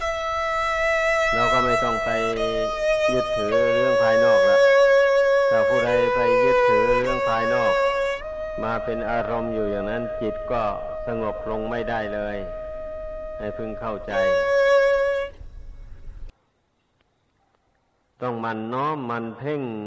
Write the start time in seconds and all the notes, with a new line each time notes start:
0.00 E5
2.36 D#5
3.51 C#5
5.86 B4
7.05 C#5
8.20 D#5
14.12 C#5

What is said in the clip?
เราก็ไม่ต้องไปยึดถือเรื่องภายนอกละถ้าผู้ใดไปยึดถือเรื่องภายนอกมาเป็นอารมณ์อยู่อย่างนั้น จิตก็สงบลงไม่ได้เลยให้พึงเข้าใจต้องมันน้อมมันเพ่ง